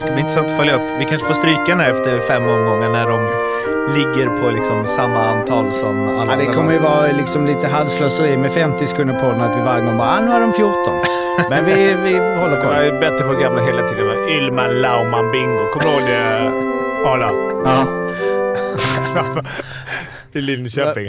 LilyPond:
<<
  \new Staff \with { instrumentName = "trumpet" } { \time 4/4 \tempo 4 = 99 g''2 f''4 dis''4~ | dis''4 d''4 ais'4 c''4 | d''4 e''2 g''4 | f''2. g''4~ |
g''4 a''2 g''4 | f''4 e''4 d''2 | e''4 c''4 d''4 e''4~ | e''4 d''2 c''4 | }
  \new Staff \with { instrumentName = "horn" } { \time 4/4 ais'2. c''4~ | c''4 ais'2 gis'4 | g'1 | a'2. c''4~ |
c''1~ | c''8 d''4 c''4. b'4~ | b'4 a'4 g'2 | a'2 g'2 | }
  \new Staff \with { instrumentName = "trombone" } { \time 4/4 dis'2 f'4 g'4 | f'2 g'4 f'8 dis'8 | d'4 c'2.~ | c'2. e'8 f'8 |
g'8 e'8 f'2 g'4 | a'8 g'4. a'4 g'4 | e'2 d'4 c'4~ | c'2 b4 e'4 | }
  \new Staff \with { instrumentName = "tuba" } { \time 4/4 dis4 dis'4 d'4 c'8 ais8 | a4 ais4 dis'4 d'8 c'8 | b4 c'2 e4 | f2. c'8 d'8 |
e'8 c'8 f'2 e'4 | a8 b8 c'4 f4 g4 | gis4 a4 b4 c'8 b8 | a8 g8 f4 g4 c4 | }
>>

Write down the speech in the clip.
ska bli intressant att följa upp. Vi kanske får stryka den här efter fem omgångar när de ligger på liksom samma antal som alla Ja, det andra kommer ju vara liksom lite halvslöseri med 50 sekunder på den att vi varje gång bara ah, nu är de 14. Men vi, vi håller Det var koll. ju bättre på gamla hela tiden. va? Ylman Lauman Bingo. Kommer du ihåg det, Arla? Ja. I Linköping.